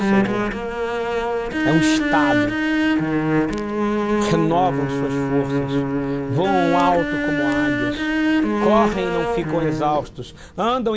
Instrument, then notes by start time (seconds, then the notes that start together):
cello
0.00 G3
0.26 G#3
0.52 A#3
1.51 D#4
1.99 D4
2.49 D#4
2.99 D#3
3.50 G#3
4.49 C#3
6.44 C#4
6.95 D4
7.96 D#4
8.43 G#3
8.92 A#3
9.44 D#3